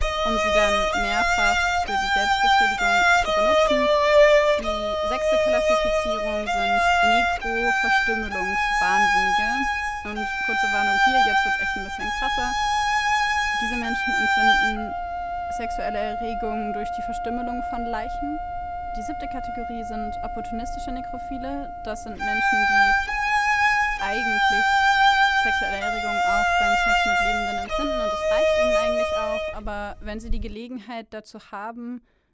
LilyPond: \new Staff \with { instrumentName = "violin" } { \time 4/4 \tempo 4 = 65 dis''4 f''4 g''4 f''8 dis''8 | d''4 dis''2 f''4 | g''4 gis''2 g''4~ | g''4 gis''2 g''4 |
f''1~ | f''1 | g''4 gis''4 g''2 | f''2 dis''2 | }